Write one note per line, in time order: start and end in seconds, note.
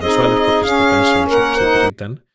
0.00 0.63 C4
0.00 0.64 D#4
0.00 1.27 G#4
0.00 0.62 D#5
0.62 1.28 C#4
0.62 1.59 C#4
0.62 1.26 F5
1.27 1.90 A#3
1.27 1.56 A#4
1.27 1.90 F#5
1.56 1.90 D#4
1.56 1.88 C5